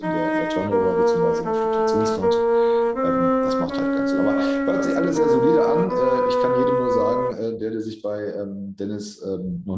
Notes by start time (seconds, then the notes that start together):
0.02 D#4
0.70 A#3
1.44 A3
2.21 A#3
2.94 C4
3.68 C#4
5.14 A#3
5.87 B3